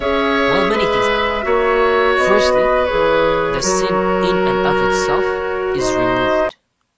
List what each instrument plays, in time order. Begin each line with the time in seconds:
0.00 bassoon C#4, clarinet G#4, oboe C#5, flute E5
0.72 bassoon G#3, oboe B4
1.42 bassoon A#3, clarinet F#4, oboe C#5
2.17 bassoon B3, flute D#5
2.53 oboe B4
2.85 clarinet G#4, flute C#5
2.91 bassoon E3
3.61 bassoon F#3, clarinet F#4, oboe A#4
5.06 bassoon F#4
5.77 bassoon D#4, oboe C5, flute D#5